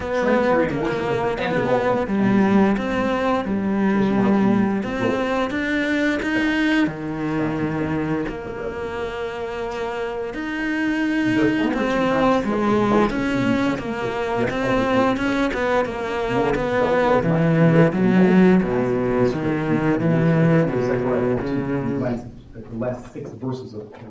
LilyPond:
\new Staff \with { instrumentName = "cello" } { \time 4/4 \tempo 4 = 87 b4 ais4 b4 g4 | c'4 g2 c'4 | d'4 dis'4 dis2 | ais2. dis'4~ |
dis'4 c'4 gis4 cis'4 | ais4 c'4 cis'8 b8 ais4 | b4 e4 fis4 b,4 | dis4 e4 b,4 cis4 | }